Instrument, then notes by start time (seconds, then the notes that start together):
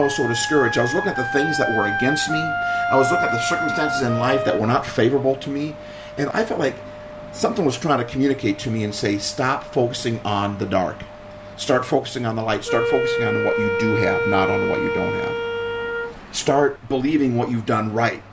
clarinet
0.00 G#5
1.14 G5
2.28 F5
4.05 D#5
4.60 D5
12.66 A#4